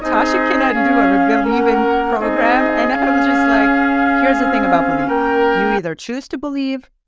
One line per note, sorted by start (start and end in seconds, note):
0.00 0.73 C4
0.00 0.72 D#4
0.00 1.47 G#4
0.00 0.73 D#5
0.72 2.16 C#4
0.72 1.43 C#4
0.72 1.45 F5
1.43 2.15 A#3
1.43 2.19 A#4
1.43 2.20 F#5
2.19 2.91 C4
2.19 2.91 D#4
2.19 5.07 G#4
2.19 2.91 D#5
2.91 5.79 C#4
2.91 4.37 C#4
2.91 5.08 F5
4.37 5.08 C4
5.07 5.79 A#3
5.07 5.79 A#4
5.07 5.79 G5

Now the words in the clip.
Tasha, can I do a believing program? And I was just like, Here's the thing about believing you either choose to believe